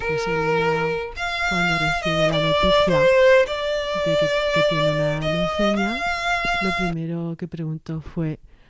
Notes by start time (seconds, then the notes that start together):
0.00 A#4
1.16 F5
2.02 D#5
2.32 D5
2.88 C5
3.46 D5
5.21 D#5
5.76 F5